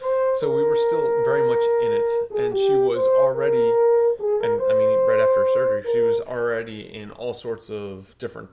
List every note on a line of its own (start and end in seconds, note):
0.00 0.41 C5
0.41 2.29 A#4
2.30 2.51 G#4
2.51 2.93 G4
2.93 3.34 C5
3.34 4.17 A#4
4.19 4.40 G#4
4.40 4.59 A#4
4.59 5.84 C5
5.84 6.26 A#4